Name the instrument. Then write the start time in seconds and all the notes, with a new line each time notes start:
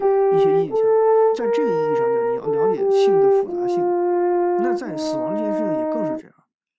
horn
0.00 G4
0.70 A4
1.38 A#4
2.43 A4
2.76 G4
3.47 F4
4.82 D#4